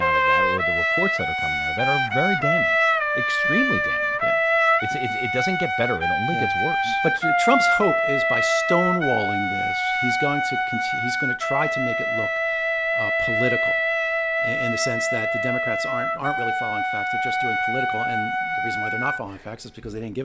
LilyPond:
\new Staff \with { instrumentName = "trumpet" } { \time 4/4 \tempo 4 = 100 c''4 e''4 fis''4 g''8 fis''8 | e''4 d''2 e''4 | fis''2 g''2 | f''4 e''2 fis''4~ |
fis''2. e''4~ | e''1~ | e''2. fis''4~ | fis''1 | }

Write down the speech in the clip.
out of that or the reports that are coming out of that are very damning extremely damning. Yeah. It's, it, it doesn't get better; it only yeah. gets worse. But Trump's hope is by stonewalling this, he's going to he's going to try to make it look uh, political, in, in the sense that the Democrats aren't aren't really following facts; they're just doing political. And the reason why they're not following facts is because they didn't give